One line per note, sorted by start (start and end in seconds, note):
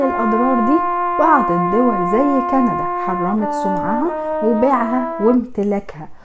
0.00 3.37 F4
3.38 4.05 D4
4.07 4.71 D#4
4.71 5.38 E4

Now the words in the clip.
الأضرار دي بعض الدول زي كندا حرمت صنعها وبيعها وامتلاكها